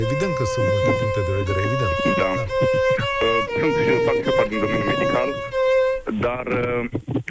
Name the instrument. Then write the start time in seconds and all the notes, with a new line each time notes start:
violin
0.00 C5
1.45 C#5
2.48 C5
2.99 C#5
3.47 A#4
4.23 C5
4.52 C#5
5.50 C5